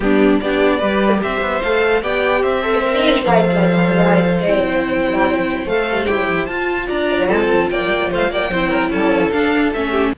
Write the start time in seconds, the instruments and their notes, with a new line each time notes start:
0.00 cello G3, viola B3, violin D4 G4
0.40 cello B3, viola D4, violin G4 D5
0.78 cello G3, viola G4, violin B4
1.22 cello C4, violin C5 E5
1.41 cello B3
1.62 cello A3, viola A4, violin F5
2.02 cello B3, viola G4, violin D5 G5
2.42 cello C4, violin C5 E5
2.63 viola A4
2.82 viola A#4
3.23 cello F3, viola A4, violin F5
4.47 cello C4, viola E4, violin G5
5.65 cello A3, viola A4, violin F5
6.05 cello E4, viola G4, violin G5
6.46 viola F4, cello F4, violin A5
6.86 cello D4, violin D5 A#5
7.28 cello C4, violin A4 A5
7.70 cello A#3, violin D5 G5
8.10 cello A3, violin C5 F5
8.30 cello A#3, violin D5 G5
8.51 cello C4, viola E4, violin C5
8.69 violin A#4
8.90 cello C#4, violin A4 A5
9.31 viola D4, cello D4, violin F5
9.73 cello A3, viola C#4, violin E5
9.90 violin G4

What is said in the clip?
but it feels like, like on a wide scale, that there's a lot of deep feeling around this, or maybe I'm the only one. I don't know. Like,